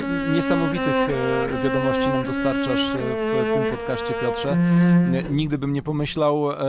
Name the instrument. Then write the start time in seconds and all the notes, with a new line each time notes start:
cello
0.00 C#4
0.75 C4
1.10 A#3
1.51 C4
2.25 C#4
2.99 A3
3.73 A#3
4.48 F3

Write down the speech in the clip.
Niesamowitych wiadomości nam dostarczasz w tym podcaście, Piotrze. Nigdy bym nie pomyślał,